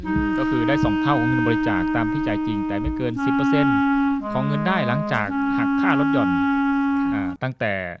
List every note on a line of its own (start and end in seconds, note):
0.02 3.15 D#4
3.15 4.20 C#4
4.20 5.25 G#3
5.27 7.36 C#4